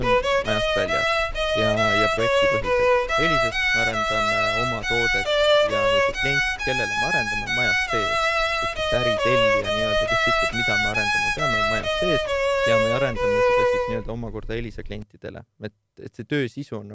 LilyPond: \new Staff \with { instrumentName = "violin" } { \time 4/4 \tempo 4 = 137 b'8 cis''8 dis''4 e''4 dis''4 | e''4 cis''4 b'4 e''4 | fis''4 e''2 fis''4 | d''4 cis''4 fis''4 gis''4~ |
gis''4 fis''4 e''2 | dis''4 cis''4 dis''4 e''4 | fis''4 gis''4 e''4 dis''4 | cis''2 b'2 | }